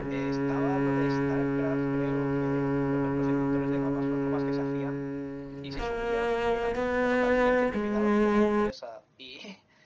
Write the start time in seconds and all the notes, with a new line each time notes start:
0.00 C#3
5.78 A#3
6.75 B3
7.73 G#3